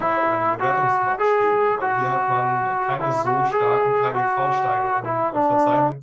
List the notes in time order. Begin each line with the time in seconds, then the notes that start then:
0.00 E4
0.59 F#4
1.19 G#4
1.80 F#4
2.99 E4
3.25 F#4
3.52 G#4
4.14 F#4
5.04 E4
5.33 D4